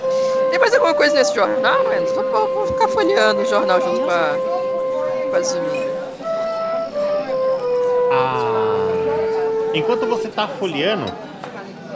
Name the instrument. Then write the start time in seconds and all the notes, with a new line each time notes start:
horn
0.00 C5
0.70 D5
1.40 C5
6.21 E5
6.91 D5
7.27 C5
7.59 B4
8.30 A4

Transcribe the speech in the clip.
Tem mais alguma coisa nesse jornal, Enzo? Vou, vou ficar folheando o jornal junto com a, com a Zumira. Ah, enquanto você tá folheando,